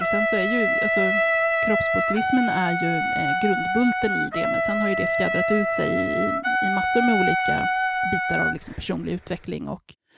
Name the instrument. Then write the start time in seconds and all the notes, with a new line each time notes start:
trumpet
0.00 E5
2.15 F#5
4.31 E5
6.43 F#5